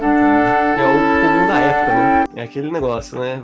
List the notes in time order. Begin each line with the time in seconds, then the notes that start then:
0.00 D4 A4 F#5
0.75 C#4 E4 A5
1.50 D4 F#5
1.86 C#4 E4 G5